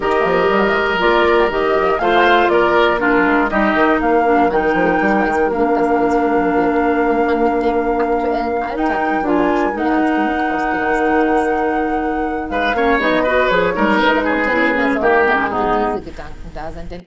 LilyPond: <<
  \new Staff \with { instrumentName = "flute" } { \time 4/4 \tempo 4 = 120 dis''2 d''4 dis''4 | f''4 d''4 ais'4 dis''4 | f''4 g''2 f''4~ | f''1~ |
f''4. g''4 gis''4 fis''8~ | fis''1~ | fis''4 f''4 dis''4 cis''4 | b'2 ais'4 gis'4 | }
  \new Staff \with { instrumentName = "oboe" } { \time 4/4 ais'1 | c''4 ais'4 f'4 g'4 | ais'1~ | ais'1~ |
ais'1~ | ais'1~ | ais'4 b'8 cis''4 b'4 ais'8~ | ais'8 gis'4. g'4 dis'4 | }
  \new Staff \with { instrumentName = "clarinet" } { \time 4/4 g'2 f'4 g'4 | f'2 d'4 dis'4~ | dis'8 d'8 dis'2 d'4~ | d'1~ |
d'4. dis'4 f'4 dis'8~ | dis'1~ | dis'4. cis'8 dis'8 fis'8 gis'8 dis'8~ | dis'4 e'8 cis'8 ais8 b16 cis'16 b4 | }
  \new Staff \with { instrumentName = "bassoon" } { \time 4/4 dis8 f8 g8 gis8 ais4 dis4 | a4 ais4. gis8 g8 dis8 | ais4 dis8 f8 g8 dis8 ais4~ | ais1~ |
ais4. dis'4 d'4 dis'8~ | dis'4. dis2~ dis8~ | dis4 gis8 ais8 b4 f8 g8 | gis4 cis4 dis4 gis,4 | }
>>